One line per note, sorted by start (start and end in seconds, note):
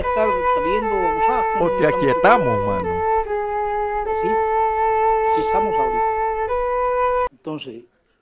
0.02 0.81 B4
0.81 1.62 A4
1.63 2.83 B4
2.83 3.24 A4
3.25 4.05 G#4
4.05 6.48 A4
6.48 7.27 B4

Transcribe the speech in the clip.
estar trayendo abusadas. que O no te aquietamos, mano. Así, así estamos ahorita. Entonces,